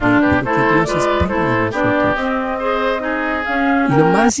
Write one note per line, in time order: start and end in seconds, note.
0.00 0.43 D4
0.00 0.44 D4
0.00 0.20 F4
0.00 0.20 A4
0.20 0.42 G4
0.20 0.42 B4
0.44 0.87 A3
0.44 0.85 E4
0.44 0.87 A4
0.44 0.83 C5
0.83 1.31 G#3
0.83 1.28 F4
0.83 1.28 B4
0.83 1.26 D5
1.28 1.72 A3
1.28 1.71 E4
1.28 1.71 A4
1.28 1.71 C5
1.71 2.15 B3
1.71 2.16 D4
1.71 2.57 G4
1.71 2.15 D5
2.15 3.45 C4
2.15 2.60 C4
2.15 3.44 D#5
2.58 2.98 G#4
2.58 3.02 C5
2.98 3.42 D#4
2.98 3.89 G#4
3.44 4.29 C#4
3.44 3.89 C#4
3.44 3.87 F5
3.88 4.29 A#3
3.88 4.29 A#4
3.88 4.29 G5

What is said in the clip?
de, de lo que Dios espera de nosotros. Y lo más